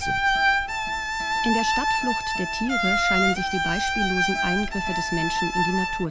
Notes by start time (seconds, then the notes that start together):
0.00 G5
0.67 A5
2.69 F5
3.35 G5
4.70 A5